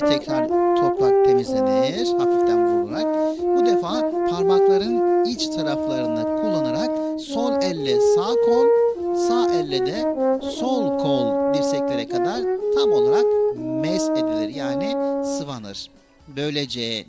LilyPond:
\new Staff \with { instrumentName = "horn" } { \time 4/4 \tempo 4 = 124 d'8 dis'8 f'4 g'4 c'4 | f'2 dis'4 f'4 | dis'8 f'8 g'4 f'4 dis'4~ | dis'2. cis'4 |
gis'4 ais'4. f'4. | fis'8 dis'8 c'8 cis'16 dis'16 cis'2~ | cis'4 f'8 fis'8 gis'2 | dis'2 cis'2 | }